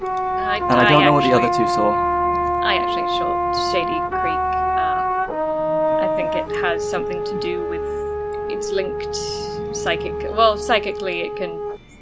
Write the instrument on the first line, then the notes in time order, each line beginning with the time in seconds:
trombone
0.00 F#4
0.59 F4
4.11 F#4
5.30 D#4
6.47 G#4